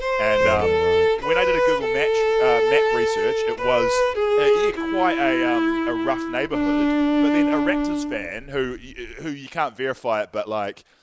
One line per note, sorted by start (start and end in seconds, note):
0.00 0.59 C5
0.60 1.19 A4
1.22 1.80 B4
1.80 3.57 A4
3.57 4.14 B4
4.14 4.73 G#4
4.75 6.50 E4
6.50 8.26 D4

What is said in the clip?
And Yeah, um, right. when I did a Google match, uh, map research, it was uh, quite a um, a rough neighborhood. But then a Raptors fan who who you can't verify it, but like